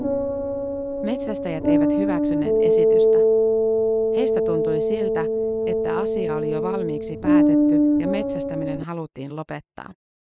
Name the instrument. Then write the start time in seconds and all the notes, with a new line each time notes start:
tuba
0.00 C#4
1.63 D4
2.43 A3
7.23 D4
8.00 C#4